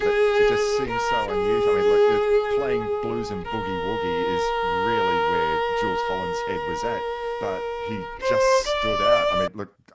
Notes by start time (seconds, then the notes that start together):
0.00 G#4
0.88 A#4
1.28 G#4
3.44 A#4
8.20 C5
8.65 D5